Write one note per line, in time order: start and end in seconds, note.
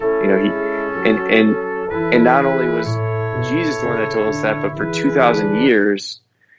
0.00 0.46 A3
0.00 1.91 C#4
0.00 0.95 E4
0.00 1.89 A4
0.46 0.94 G#3
0.95 1.90 F#3
0.95 1.42 F#4
1.42 2.38 A4
1.89 2.85 E3
1.89 5.22 E4
1.89 2.85 B4
2.42 2.84 G#4
2.84 3.33 A2
2.84 4.74 A4
2.84 4.75 C#5
3.34 3.82 B2
3.83 4.24 C#3
4.24 4.72 D3
4.75 5.69 E3
4.75 5.69 G#4
4.75 5.69 B4
5.22 5.69 D4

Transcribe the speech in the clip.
You know he and and and not only was Jesus the one that told us that, but for two thousand years